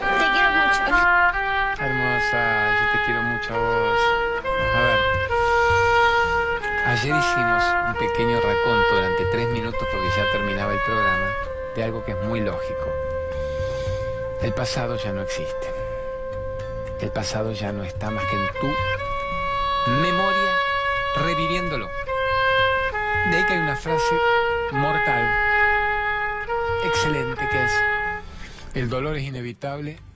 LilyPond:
\new Staff \with { instrumentName = "oboe" } { \time 4/4 \tempo 4 = 68 g'4 f'8 g'8 gis'2 | ais'4 c''4 ais'4. gis'8 | f'4 ais'2 c''4 | cis''4 c''2.~ |
c''1~ | c''8 cis''8 c''8 cis''2~ cis''8~ | cis''4 c''4 gis'4 ais'4 | gis'2 ais'4 gis'4 | }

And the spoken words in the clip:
Te quiero mucho. Hermosa, yo te quiero mucho a vos. A ver, ayer hicimos un pequeño raconto durante tres minutos porque ya terminaba el programa de algo que es muy lógico. El pasado ya no existe. El pasado ya no está más que en tu memoria, reviviéndolo. De ahí que hay una frase mortal, excelente, que es, el dolor es inevitable,